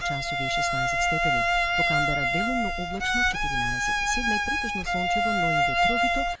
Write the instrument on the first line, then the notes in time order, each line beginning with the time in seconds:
violin
0.00 F5
2.99 F#5
3.33 G#5
4.85 F5